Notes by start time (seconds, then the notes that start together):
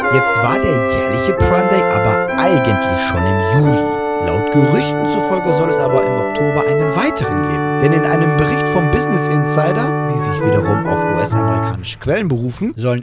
0.00 C#4 F4 G#4 F5
0.25 A#4
0.45 C4 G4 C5 E5
1.36 F3 A4 F5
2.27 C4 E4 G5
3.16 C#4 A4 A5
3.63 D4 F#5
4.52 D3
4.99 D4
5.21 C#4
5.43 B3 B4
5.64 A3
5.87 G3 E5
6.34 A3 A4
6.77 C#4
7.22 D3 F#4 D5
10.19 C#5
10.37 E3 B3 B4
10.62 C#4 A4
10.84 D4 G#4 B4
11.29 A2 C#4 E4 A4